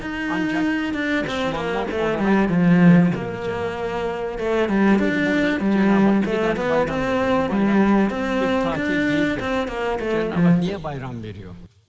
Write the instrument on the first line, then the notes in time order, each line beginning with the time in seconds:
cello
0.00 D#4
0.93 D4
1.27 C4
1.55 A#3
1.91 A3
2.18 G3
2.49 F3
3.14 A#3
4.38 A3
4.68 G3
4.99 D4
5.60 G3
6.25 A3
6.56 B3
6.88 C4
7.50 G3
8.10 C4
8.75 D4
9.39 C4
9.67 A#3
9.99 A3
10.35 F3